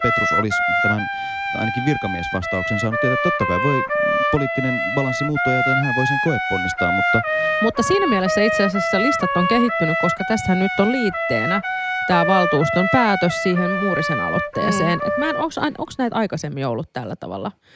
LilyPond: \new Staff \with { instrumentName = "trumpet" } { \time 4/4 \tempo 4 = 124 e''4 f''4 g''2~ | g''4 e''4 d''4 c''4 | d''4 e''2 f''4 | gis''4 fis''4 f''4 dis''4 |
cis''4 dis''4 e''4 cis''4 | e''4 fis''2 e''4 | fis''4 d''4 e''4 fis''8 e''8 | d''2 cis''4 d''4 | }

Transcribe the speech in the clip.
Petrus olisi tämän ainakin virkamiesvastauksen saanut tietää, totta kai voi poliittinen balanssi muuttua, joten hän voi sen koeponnistaa, mutta Mutta siinä mielessä itse asiassa listat on kehittynyt, koska tässä nyt on liitteenä tämä valtuuston päätös siihen Muurisen aloitteeseen. Mm. Et mä en, onks näitä aikaisemmin ollut tällä tavalla?